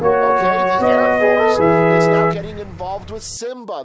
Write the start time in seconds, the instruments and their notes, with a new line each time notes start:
0.00 tuba A#3, trombone F#4, horn C#5, trumpet C#5
0.39 tuba F#3
0.79 tuba B3, trumpet D#5
1.20 trombone G#4, horn B4
1.38 trombone A4
1.56 tuba E3, trombone G#4, trumpet E5